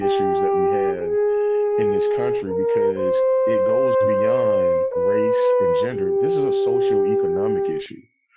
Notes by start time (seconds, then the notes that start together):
0.00 G4
0.98 G#4
2.46 A#4
2.95 C5
4.91 B4
5.90 G4